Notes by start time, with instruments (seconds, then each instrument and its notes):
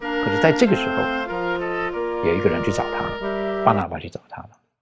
0.00 bassoon A#3, clarinet D4, oboe A#4, flute F5
0.65 bassoon A3, clarinet C4, oboe C5
1.24 bassoon F3, clarinet F4, oboe A#4
1.59 oboe A4, flute D#5
1.91 bassoon A#3, oboe A#4, flute D5
2.55 bassoon G#3
3.19 bassoon G3, clarinet G4, flute E5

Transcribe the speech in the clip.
可是在这个时候，有一个人去找他了，巴拿巴去找他了，